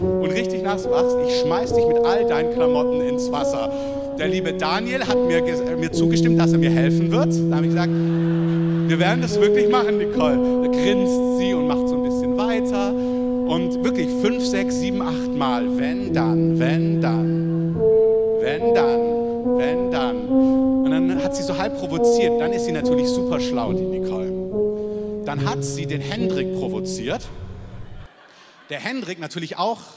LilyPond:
\new Staff \with { instrumentName = "tuba" } { \time 4/4 \tempo 4 = 71 fis4 b4 ais4 b4 | cis'4 fis4 b4 e4~ | e2. gis4 | b1~ |
b2. e4~ | e4 a4 ais4 b4 | c'4 cis'4 ais4 b4 | fis4 gis4 cis4 fis4 | }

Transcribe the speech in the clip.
und richtig nass machst, ich schmeiß dich mit all deinen Klamotten ins Wasser. Der liebe Daniel hat mir, mir zugestimmt, dass er mir helfen wird. Da habe ich gesagt, wir werden das wirklich machen, Nicole. Da grinst sie und macht so ein bisschen weiter. Und wirklich fünf, sechs, sieben, acht Mal. Wenn dann, wenn dann, wenn dann, wenn dann. Und dann hat sie so halb provoziert. Dann ist sie natürlich super schlau, die Nicole. Dann hat sie den Hendrik provoziert. Der Hendrik, natürlich auch